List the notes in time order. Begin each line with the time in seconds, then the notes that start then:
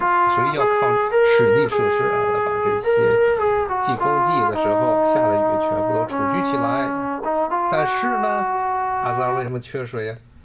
0.00 F4
0.58 G#4
1.11 A#4
1.70 G#4
2.83 A#4
3.39 G#4
3.68 F#4
3.99 F4
4.53 D#4
6.09 C#4
7.24 D#4
7.50 F4
7.76 F#4